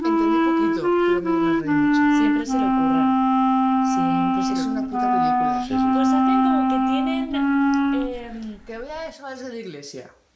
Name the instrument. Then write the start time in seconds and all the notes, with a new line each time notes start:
clarinet
0.00 E4
0.80 F4
1.21 E4
1.63 D4
2.45 C4
4.89 B3
5.67 C4
7.28 C#4